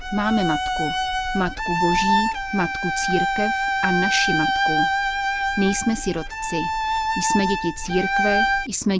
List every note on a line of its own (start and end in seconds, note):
0.00 1.56 F#5
1.56 2.34 A5
2.34 6.29 G5
6.30 7.88 A5
7.88 8.67 G5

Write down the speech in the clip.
máme matku. Matku Boží, matku církev a naši matku. Nejsme sirotci, jsme děti církve, jsme